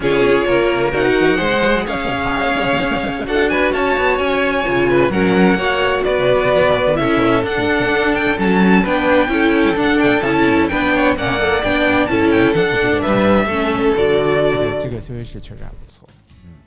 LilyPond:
<<
  \new Staff \with { instrumentName = "violin" } { \time 4/4 \tempo 4 = 129 cis''2 fis''2 | f''2. fis''8 gis''8 | a''4 gis''2 fis''4~ | fis''4 d''2 e''4 |
fis''4. g''8 a''4 g''4~ | g''4 fis''8 g''8 a''4 g''4 | fis''4 g''4 a''8 g''8 fis''4 | e''2 d''2 | }
  \new Staff \with { instrumentName = "violin" } { \time 4/4 gis'4 ais'2 c''4 | cis''2. a'8 b'8 | cis''2~ cis''8 b'8 ais'4 | cis''4 b'2 a'4~ |
a'2. b'4 | a'2. b'8 cis''8 | d''2 a'2 | b'4 a'2. | }
  \new Staff \with { instrumentName = "viola" } { \time 4/4 f'2 fis'4 gis'4~ | gis'2. fis'4~ | fis'2 f'4 cis'4 | fis'2. e'4 |
d'2 cis'4 d'4 | e'4 d'4 e'4 d'4 | cis'8 a'8 d'4 e'4 d'4~ | d'4 cis'4 fis'2 | }
  \new Staff \with { instrumentName = "cello" } { \time 4/4 cis'4 ais4 dis'4 gis4 | cis'2. d'4 | cis'8 b8 cis'4 cis4 fis4 | ais4 b2 cis'4 |
d'2 fis4 b4 | cis'4 d'4 cis'4 b4 | ais4 b4 cis'4 d'4 | g4 a4 d2 | }
>>